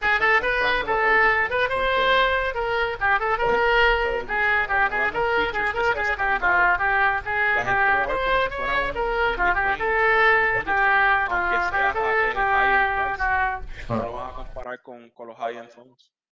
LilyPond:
\new Staff \with { instrumentName = "oboe" } { \time 4/4 \tempo 4 = 141 gis'8 a'8 b'4 a'4. b'8 | c''2 ais'4 g'8 a'8 | ais'2 gis'4 g'8 gis'8 | ais'4 gis'8 ais'8 gis'8 g'8 f'4 |
g'4 gis'4 g'4 c''4 | cis''4 ais'4 f'8 g'8 a'4~ | a'4 g'4. f'4 g'8 | a'4 g'2 fis'4 | }